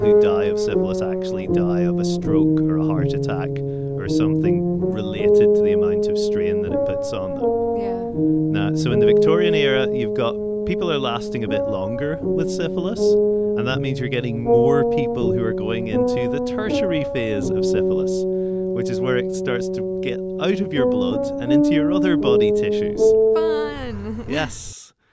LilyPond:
\new Staff \with { instrumentName = "tuba" } { \time 4/4 \tempo 4 = 81 gis4 fis4 f4 dis4 | cis4. dis8 f8 fis8 gis4~ | gis4 cis'4 ais4 dis4 | gis2.~ gis8 cis'8~ |
cis'8 fis4 gis4 cis4 ais8~ | ais8 fis4 b4 cis'4 fis8~ | fis1 | b8 cis'8 d'4 gis4 a4 | }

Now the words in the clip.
who die of syphilis actually die of a stroke or a heart attack or something related to the amount of strain that it puts on them. Yeah. Now, so in the Victorian era, you've got people are lasting a bit longer with syphilis, and that means you're getting more people who are going into the tertiary phase of syphilis, which is where it starts to get out of your blood and into your other body tissues. Fun. yes.